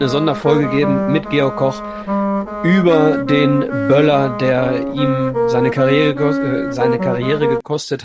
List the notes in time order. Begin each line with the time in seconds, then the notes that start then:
0.00 G#3
0.44 A#3
0.61 G#3
0.80 G3
1.23 G#3
2.05 G3
2.45 G#3
2.86 C#4
3.25 C4
3.68 C#4
4.11 G#3
4.54 C#3
4.95 C4
5.33 A#3
5.75 C4
6.14 C#4
6.78 A#3
6.98 F#3
7.20 G#3
7.39 A#3